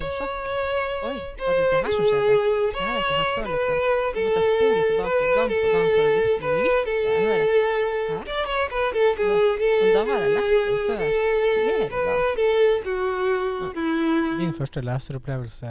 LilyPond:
\new Staff \with { instrumentName = "violin" } { \time 4/4 \tempo 4 = 131 cis''2. c''4 | gis'2 cis''4. b'8~ | b'4 a'2 b'4 | a'2 b'4 a'4~ |
a'2 d''8 cis''8 b'8 a'8 | gis'4 a'4 gis'2 | a'2 b'4 a'4 | fis'2 e'2 | }